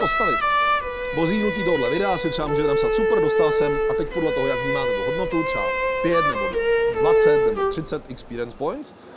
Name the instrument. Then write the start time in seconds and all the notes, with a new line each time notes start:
viola
0.00 E5
0.40 D5
0.80 B4
2.47 A4
4.11 B4
5.31 C5
6.12 D5
6.34 C5
6.53 A#4
6.94 A4
7.55 G4